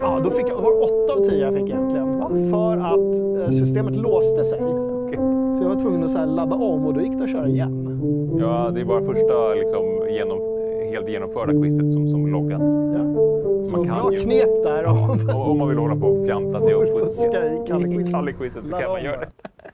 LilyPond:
\new Staff \with { instrumentName = "tuba" } { \time 4/4 \tempo 4 = 105 c'8 b8 a4 g4 c'4 | f4 g4 c4 a4 | b4 c'2.~ | c'4 c4 d8 e8 f8 g8 |
a1 | d2 d'4 a8 g8 | f8 g8 a4 a,4 d4 | g4 a4 ais4 f4 | }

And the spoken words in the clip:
Ja, då fick jag, det var 8 av 10 jag fick egentligen. För att eh, systemet låste sig. Okej. Så jag var tvungen att så ladda om och då gick det att köra igen. Ja, det är bara första liksom, genom, helt genomförda quizet som, som loggas. Ja. Så Så bra ju- knep där. Ja, om- om, om man vill hålla på och fjanta sig och fuska, fuska i Kalle-quizet. Så kan man göra